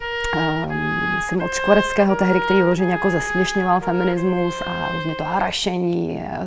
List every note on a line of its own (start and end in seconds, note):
0.00 0.67 A#4
0.68 1.37 G#4
1.38 2.07 C5
2.08 2.77 A#4
2.77 3.81 G#4
3.81 4.15 A#4
4.15 5.51 C5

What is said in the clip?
um, jsem od Škvareckého tehdy, který vyloženě jako zesměšňoval feminismus a různě to harašení, eh,